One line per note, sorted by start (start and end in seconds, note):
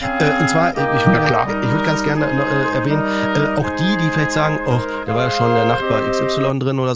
0.00 0.72 C#3
0.00 0.73 C4
0.00 0.74 G#4
0.00 0.73 F5
0.73 1.43 D#3
0.73 1.45 A#3
0.73 1.46 G4
0.73 2.17 D#5
1.43 2.16 G3
1.43 5.06 D#4
1.43 2.14 A#4
2.14 2.87 G#3
2.14 2.87 G#4
2.14 2.87 C5
2.87 3.60 G3
2.87 3.61 A#4
2.87 3.59 D#5
3.60 5.41 G#3
3.60 4.69 G#4
3.60 5.06 C5
4.69 5.05 A#4
5.06 5.78 G#4
5.06 6.50 C5
5.06 5.78 F5
5.41 5.77 A#3
5.78 6.50 C4
5.78 6.50 G4
5.78 6.50 D#5